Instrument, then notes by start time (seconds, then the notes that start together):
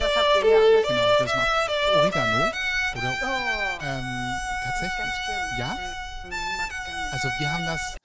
violin
0.00 D5
0.42 A4
0.83 D5
1.26 E5
1.68 D5
2.12 E5
2.53 F#5
2.95 G5
3.79 F#5
6.30 A5
6.70 F#5